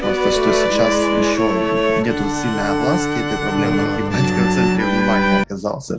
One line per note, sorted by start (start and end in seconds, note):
0.00 0.33 B3
0.00 0.70 F#4
0.00 1.38 B4
0.00 1.36 D5
0.33 0.67 A3
0.70 1.36 G#3
0.70 2.05 E4
1.36 2.05 A3
1.36 4.78 A4
1.36 2.04 C#5
2.05 4.10 D3
2.05 5.44 D4
2.05 4.10 F#5
4.10 4.80 F#3
4.10 4.78 A5
4.78 5.44 G3
4.78 5.44 B4
4.78 5.44 G5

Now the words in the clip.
Просто что сейчас еще нету сильной огласки этой проблемы, ну, да, и да, батька да, в центре да. внимания оказался.